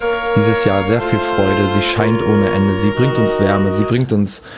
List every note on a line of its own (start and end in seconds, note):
0.00 0.95 A#3
0.00 0.97 A#4
0.00 0.98 C#5
0.00 1.95 F5
0.95 1.93 A3
0.95 2.93 F4
0.95 1.95 C5
1.95 2.93 A#3
1.95 3.91 A#4
1.95 2.94 C#5
2.93 3.91 D#3
2.93 3.91 F#4
2.93 3.91 D#5